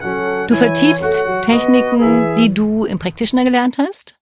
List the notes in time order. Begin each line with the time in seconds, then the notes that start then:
0.00 F#3 C#4 A4 F#5
0.50 E3 E4 C#5 G#5
1.01 A3 F#4 F#5
1.26 F#3
1.51 B3 B4 D#5
1.98 E3 G#4 E5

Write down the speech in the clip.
Du vertiefst Techniken, die du im Practitioner gelernt hast.